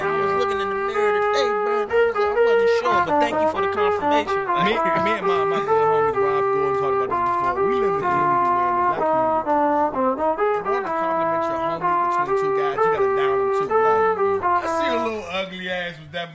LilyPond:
\new Staff \with { instrumentName = "trombone" } { \time 4/4 \tempo 4 = 127 g'2 gis'2 | ais'8 gis'8 ais'4 f'8 d'8 dis'8 g'8 | gis'8 d'8 g'8 f'8 e'4 g'4 | a'4 g'2 f'4 |
g'4 f'2 dis'4 | d'4 c'8 dis'8 gis'8 g'8 e'4~ | e'4 f'4 g'4 a'8 g'8~ | g'4 a'4 g'8 f'8 e'4 | }